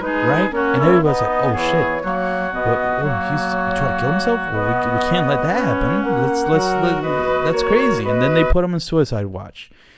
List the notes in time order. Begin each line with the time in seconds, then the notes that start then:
0.00 G#3 D#4 G#4 B4
0.50 A#3 C#4 F#4 C#5
0.78 E4
1.01 B3 D#4 D#5
1.52 E3 G#4 C#5
2.02 F#3 A#3 F#4
2.51 B2 B3 D#5
3.02 F#3 A#3 C#5
4.51 B3 D#5
5.50 C#4 C#5
6.02 A#3 F#5
6.51 F#3 F#4 A#4
7.01 B3 B4 D#5
7.51 A#3 C#5
8.02 B3 B4 D#5